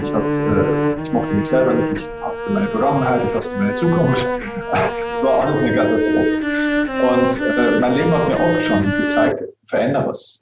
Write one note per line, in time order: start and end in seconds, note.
0.00 0.97 D3
0.97 1.95 D#3
1.98 3.42 A#3
3.42 4.41 B3
4.43 5.41 A#3
5.43 6.41 D#4
6.41 6.86 D4
6.86 7.35 C4
7.39 7.82 D4
7.82 8.32 A#3
8.36 8.83 D#4
8.83 9.32 D4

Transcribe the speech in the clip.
Ich, hatte, äh, ich mochte mich selber nicht. Ich hasste meine Vergangenheit. Ich hasste meine Zukunft. es war alles eine Katastrophe. Und äh, mein Leben hat mir oft schon gezeigt, veränder was.